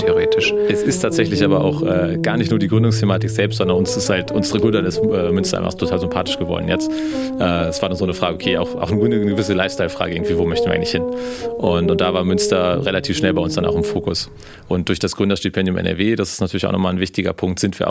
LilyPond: \new Staff \with { instrumentName = "tuba" } { \time 4/4 \tempo 4 = 137 a4 gis4 fis8 e8 d4 | e2~ e16 a,4.~ a,16~ | a,16 a8 b8 cis'8 d'8 gis8 e8 a8 gis16~ | gis16 fis4 b4 cis'4 dis'8.~ |
dis'16 c'4 cis'4 fis4 b8.~ | b16 gis4 cis'2 gis8. | ais4 b4 ais8 gis8 g4 | gis4 cis4 dis4 gis4 | }